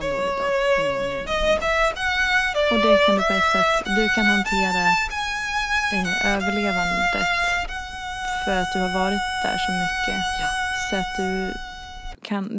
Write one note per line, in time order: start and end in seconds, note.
0.01 1.26 C#5
1.26 1.58 D#5
1.61 1.93 E5
1.96 2.54 F#5
2.54 3.18 D5
3.18 3.82 E5
3.85 4.44 F#5
4.44 5.08 A5
5.10 6.04 G#5
6.04 6.36 F#5
6.40 7.67 F5
7.68 12.15 F#5